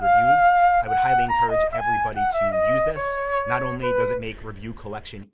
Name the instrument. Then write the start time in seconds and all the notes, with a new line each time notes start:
flute
0.00 F5
0.85 F#5
1.28 A#5
1.49 D#5
1.72 E5
1.78 G#5
2.14 F#5
2.32 E5
2.51 D#5
2.95 C#5
3.81 B4